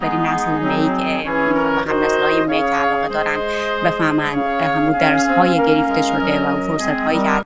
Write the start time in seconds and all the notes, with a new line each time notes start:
0.00 G#3 B3 D#4 G#4
0.60 F#3 C4
1.23 E3 C#4 G#4 C#5
1.54 A#4
1.84 D#3 F#4 C5 D#5
2.45 C#3 G#4 C#5 F5
3.09 G#3 C5 D#5
4.31 C#3 C#5 F5
4.92 C#4 G#4
5.26 C4
5.56 A#3 A#4
5.88 G#3
6.18 F#3 D#5
6.77 G#3 C4 G#4
7.12 G3 A#4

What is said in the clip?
برای نسل می و هم نسل های می که علاقه دارن بفهمند همون درس های گرفته شده و فرصت هایی که از